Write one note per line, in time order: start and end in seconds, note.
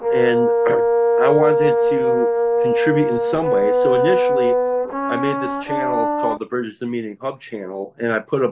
0.00 3.38 A#3
3.39 4.89 B3
4.91 5.66 C#4
5.66 6.37 D4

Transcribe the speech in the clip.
and I wanted to contribute in some way. So initially, I made this channel called the Bridges and Meaning Hub channel, and I put a